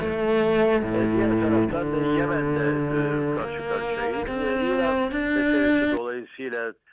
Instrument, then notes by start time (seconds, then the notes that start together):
cello
0.00 A3
0.82 A2
1.70 D3
3.41 A#3
4.27 C4
5.11 D4